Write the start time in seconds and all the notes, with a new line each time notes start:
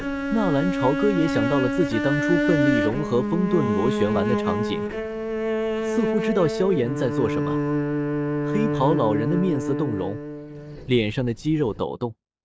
0.00 C#4
1.91 D4
2.93 G#3
4.91 A3
6.82 D3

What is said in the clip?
纳兰朝歌也想到了自己当初奋力融合风遁螺旋丸的场景，似乎知道萧炎在做什么。黑袍老人的面色动容，脸上的肌肉抖动，